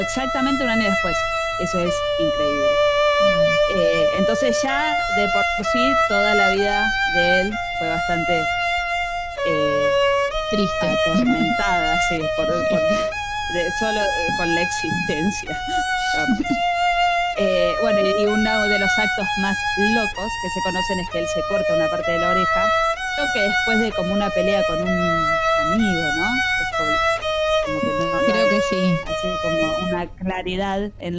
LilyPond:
\new Staff \with { instrumentName = "violin" } { \time 4/4 \tempo 4 = 64 e''2 d''2~ | d''4 f''4 e''8 f''8 g''4 | f''2 cis''4 dis''4 | f''4 dis''4 gis''2~ |
gis''8 fis''4 f''4 dis''4 fis''8~ | fis''8 gis''4 ais''4 dis''4 e''8~ | e''8 fis''4 dis''4 e''4 fis''8~ | fis''8 e''8 dis''8 cis''4. dis''4 | }